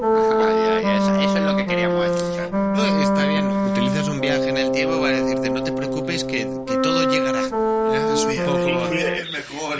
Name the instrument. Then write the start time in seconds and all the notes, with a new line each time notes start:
bassoon
0.00 A3
0.81 G3
1.66 F3
2.51 G3
4.15 C3
6.66 C4
7.50 A3
8.35 F3